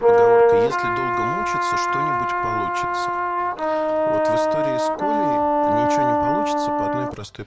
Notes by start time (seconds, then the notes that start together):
0.01 A#3
0.70 F4
3.56 D#4
4.98 D4